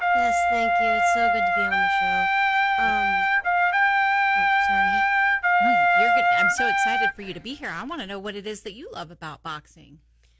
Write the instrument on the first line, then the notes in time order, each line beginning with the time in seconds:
trumpet
0.00 F5
1.70 G5
3.43 F5
3.72 G5
5.42 F5
6.57 G5